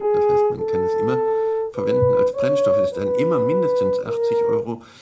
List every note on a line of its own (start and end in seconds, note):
0.00 0.56 G#4
0.57 1.73 A4
1.75 2.33 B4
2.33 2.91 C#5
2.92 4.06 B4
4.06 4.64 A#4